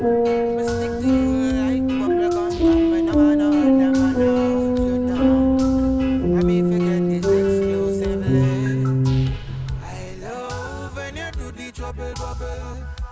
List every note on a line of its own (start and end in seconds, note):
0.00 1.03 A#3
1.03 2.06 C4
2.06 2.58 F4
2.59 3.11 E4
3.11 3.61 D4
3.61 4.12 C4
4.14 5.17 B3
5.18 6.21 C4
6.22 7.22 F3
7.22 8.25 G3
8.26 9.29 C3